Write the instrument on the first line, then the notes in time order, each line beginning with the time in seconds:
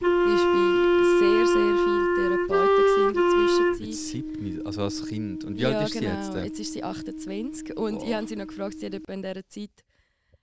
clarinet
0.01 F4
2.49 G4
3.13 F4
3.76 D#4